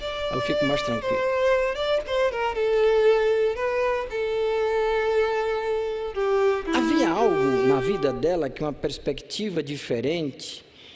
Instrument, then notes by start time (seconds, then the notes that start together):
violin
0.00 D5
1.01 C5
1.75 D5
2.06 C5
2.31 A#4
2.55 A4
3.55 B4
4.10 A4
6.14 G4
6.66 E4
7.18 G4